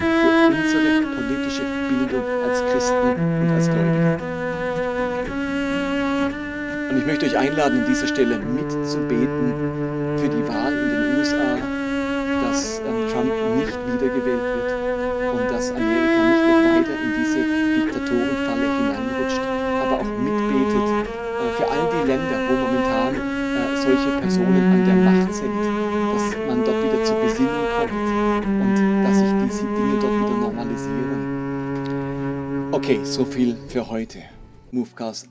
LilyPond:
\new Staff \with { instrumentName = "cello" } { \time 4/4 \tempo 4 = 57 e'8 dis'8 cis'4 b4 e4 | b4 cis'4 d'2 | d2 d'4 cis'4 | a4 b2 e'4 |
dis'4 cis'4 c'4 gis4 | ais4 c'4 cis'4 fis4 | gis4 a4 ais8 gis8 g4 | gis4 cis2. | }